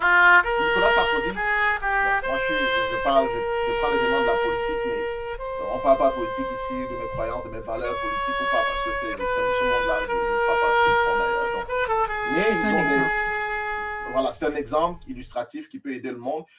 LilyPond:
\new Staff \with { instrumentName = "oboe" } { \time 4/4 \tempo 4 = 134 f'4 ais'2 gis'4 | g'4 c''2 ais'4~ | ais'1 | c''1~ |
c''4. cis''2~ cis''8~ | cis''8 b'2 ais'4.~ | ais'2 b'8 a'8 gis'4~ | gis'1 | }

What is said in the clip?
Nicolas Sarkozy, bon, moi je, suis, je, je parle, je, je prends les éléments de la politique, mais on ne parle pas de politique ici, de mes croyances, de mes valeurs politiques ou pas, parce que c'est ce monde-là, je ne crois pas à ce qu'ils font d'ailleurs. Donc, mais ils un ont des- exemple. voilà, c'est un exemple illustratif qui peut aider le monde.